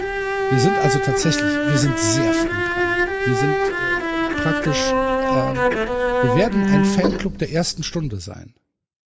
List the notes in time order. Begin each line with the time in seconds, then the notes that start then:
0.00 G4
1.21 D4
1.84 E4
2.47 F4
3.07 G4
3.70 F4
4.01 E4
4.33 D4
4.65 C4
5.56 B3
5.74 A3
5.87 B3
6.49 G3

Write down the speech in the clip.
Wir sind also tatsächlich, wir sind sehr früh dran. Wir sind äh, praktisch, ähm, wir werden ein Fanclub der ersten Stunde sein.